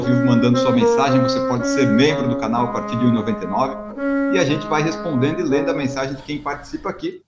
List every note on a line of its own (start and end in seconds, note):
0.00 0.51 C#4
0.52 0.78 C4
0.78 1.04 A#3
1.05 1.56 C4
1.57 2.05 C#4
2.05 2.54 C#3
2.54 3.94 G#3
3.95 4.46 C#4
4.47 5.47 G#3
5.47 5.98 C#3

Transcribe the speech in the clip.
vivo mandando sua mensagem. Você pode ser membro do canal a partir de 1,99 e a gente vai respondendo e lendo a mensagem de quem participa aqui,